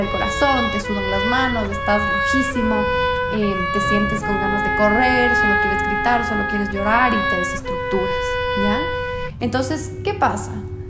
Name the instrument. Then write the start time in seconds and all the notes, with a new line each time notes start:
oboe
0.00 C#5
0.83 B4
1.70 C#5
2.54 B4
3.41 C#5
4.21 G#4
6.74 C#5
7.64 B4